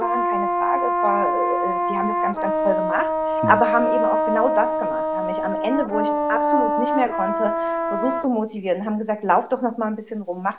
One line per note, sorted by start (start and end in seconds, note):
0.00 2.35 F4
2.35 5.88 D#4
5.89 7.06 D4
7.07 8.25 E4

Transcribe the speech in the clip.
waren, keine Frage. Es war, äh, die haben das ganz, ganz toll gemacht, mhm. aber haben eben auch genau das gemacht, haben mich am Ende, wo ich absolut nicht mehr konnte, versucht zu motivieren, haben gesagt, lauf doch noch mal ein bisschen rum, mach